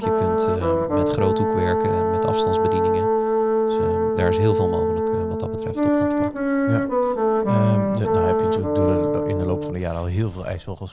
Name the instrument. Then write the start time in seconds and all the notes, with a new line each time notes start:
bassoon
0.00 A3
0.59 E3
0.87 D3
1.16 A3
5.74 D4
6.33 C#4
6.88 B3
7.15 A3
7.43 G3
8.03 A3
8.60 D3